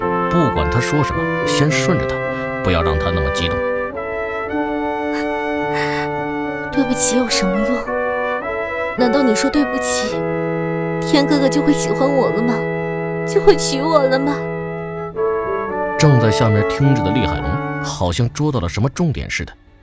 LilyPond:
<<
  \new Staff \with { instrumentName = "trumpet" } { \time 4/4 \tempo 4 = 107 a'4 c''4 d''4 e''4~ | e''4 d''2 e''4 | fis''1 | g''4 fis''8 e''8 d''4 e''4 |
fis''4 dis''4 e''2~ | e''1~ | e''2. cis''4 | d''4 e''4 fis''2 | }
  \new Staff \with { instrumentName = "horn" } { \time 4/4 a'2 b'4 c''4~ | c''4 b'2 a'4~ | a'1 | b'4 cis''4 b'4 a'8 b'8 |
cis''4 b'2.~ | b'1~ | b'2. a'4~ | a'1 | }
  \new Staff \with { instrumentName = "trombone" } { \time 4/4 c'4 f'2 g'4~ | g'2. e'4 | d'1~ | d'4 cis'4 fis'4 e'4 |
a'4 fis'4 gis'2~ | gis'1~ | gis'2. e'4 | d'4. cis'8 d'4 cis'4 | }
  \new Staff \with { instrumentName = "tuba" } { \time 4/4 f2 e8 d8 c4 | c'4 g4 b4 cis'4 | d'2 d4 d'8 cis'8 | b4 ais4 b4 cis'4 |
fis4 b4 e2~ | e1~ | e2. a8 g8 | fis8 d8 a4 d2 | }
>>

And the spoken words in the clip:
不管他说什么，先顺着他，不要让他那么激动。对不起有什么用？难道你说对不起，天哥哥就会喜欢我了吗？就会娶我了吗？正在下面听着的厉海龙好像捉到了什么重点似的，